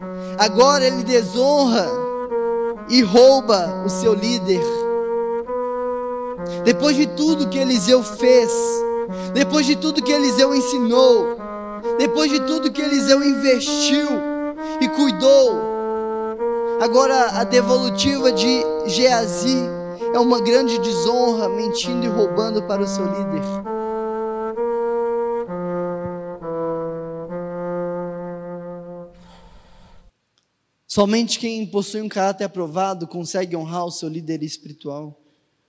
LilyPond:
\new Staff \with { instrumentName = "bassoon" } { \time 4/4 \tempo 4 = 66 fis2 b8 ais8 gis4 | fis4 ais4 b4 f4 | fis8 gis8 ais4 fis4 b4 | ais8 gis8 ais8 c'8 cis'4 d'4 |
dis'4 a4 ais4 g4 | dis4 f4 ais2 | f4 g4 a4 ais4 | f4 e4 f2 | }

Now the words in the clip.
Agora ele desonra e rouba o seu líder. Depois de tudo que Eliseu fez, depois de tudo que Eliseu ensinou, depois de tudo que Eliseu investiu e cuidou, agora a devolutiva de Geazi é uma grande desonra, mentindo e roubando para o seu líder. Somente quem possui um caráter aprovado consegue honrar o seu líder espiritual.